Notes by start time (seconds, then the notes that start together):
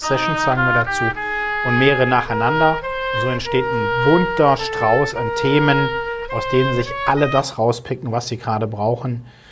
0.02 D#4
0.55 F4
0.85 G4
1.15 G#4
2.28 A#4
2.82 C5
3.44 A#4
4.58 A4
5.14 A#4
6.29 C5
6.85 C#5
7.16 D#5